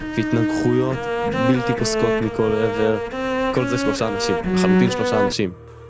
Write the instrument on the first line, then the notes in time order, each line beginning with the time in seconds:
cello
0.00 D#4
0.92 A#3
1.32 C4
1.55 A#3
1.79 A3
2.23 A#3
3.11 C4
3.57 C#4
3.99 A#3
4.44 F#3
4.87 B3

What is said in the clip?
והתנגחויות בלתי פוסקות מכל עבר, כל זה שלושה אנשים, לחלוטין שלושה אנשים.